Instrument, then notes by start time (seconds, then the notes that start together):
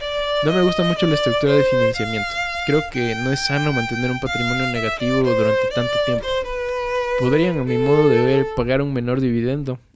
violin
0.00 D5
0.48 D#5
0.96 D5
1.47 C5
1.93 F5
2.94 G5
4.25 F5
4.74 E5
4.99 D5
5.24 C5
5.70 D5
6.23 C5
6.43 B4
7.66 A4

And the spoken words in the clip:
No me gusta mucho la estructura de financiamiento. Creo que no es sano mantener un patrimonio negativo durante tanto tiempo. Podrían, a mi modo de ver, pagar un menor dividendo